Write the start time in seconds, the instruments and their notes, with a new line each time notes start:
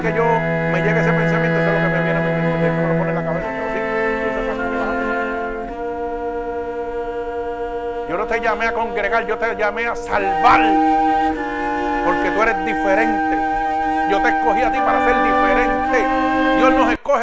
0.00 cello E3 B3, oboe G#4, flute E5
3.41 cello A3 C4, oboe A4
4.53 oboe F4, flute F5
5.68 cello A#3 D4, oboe A#4
10.19 cello D#4, flute G5
11.34 cello D4 F4, flute G#5
12.45 cello D#4, flute G5
14.72 cello B3 D4, oboe D5
15.83 cello C4 D#4, oboe C5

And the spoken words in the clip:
que yo me llegue ese pensamiento, eso es lo que me viene a mi mente. El Señor me lo pone en la cabeza, ¿sí? sí? Y esas almas, ¿qué vas a hacer? Yo no te llamé a congregar, yo te llamé a salvar. Porque tú eres diferente. Yo te escogí a ti para ser diferente. Dios nos escoge